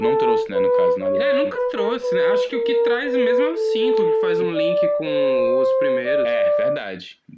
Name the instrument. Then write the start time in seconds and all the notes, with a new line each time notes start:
horn
0.00 A4
0.52 B4
0.99 C#5
1.52 B4
1.74 A#4
2.00 B4
2.51 A#4
3.03 B4
3.53 A4
4.53 D5
5.04 C5
6.04 D5